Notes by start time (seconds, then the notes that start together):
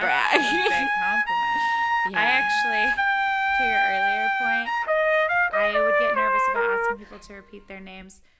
0.00 F#5
0.23 G#5
1.26 A#5
2.13 G#5
2.96 G5
4.65 A#5
4.87 D#5
5.28 F5
5.52 D#5
5.72 D5
6.15 C5
6.55 A#4